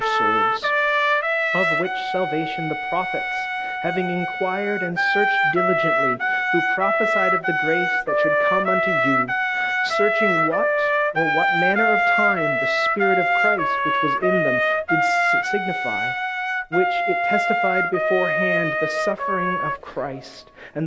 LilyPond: \new Staff \with { instrumentName = "trumpet" } { \time 4/4 \tempo 4 = 97 a'4 d''4 e''4 fis''4~ | fis''1 | g''4 e''4 fis''4 e''4 | fis''4 d''4 e''4 fis''4 |
e''4 d''4 g''4 f''4 | e''4 f''4 cis''4 dis''4 | f''4 fis''2 f''4~ | f''4 dis''2 cis''4 | }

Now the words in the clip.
souls of which salvation the prophets, having inquired and searched diligently, who prophesied of the grace that should come unto you, searching what or what manner of time the Spirit of Christ which was in them did signify, which it testified beforehand the suffering of Christ and